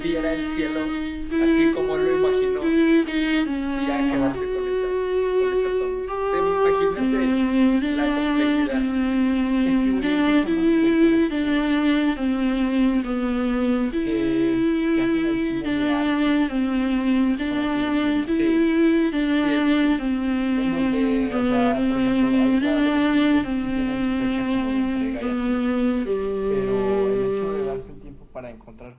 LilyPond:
\new Staff \with { instrumentName = "viola" } { \time 4/4 \tempo 4 = 69 dis'4. e'8 fis'4 e'8 dis'8 | cis'4 fis'2 g'4 | c'4 d'4 c'4. d'8 | e'4 d'4 c'4 b4 |
e'2 d'4 c'4 | d'4 e'4 d'4 c'4~ | c'8 b8 c'4 d'4 c'4~ | c'4 b4 g2 | }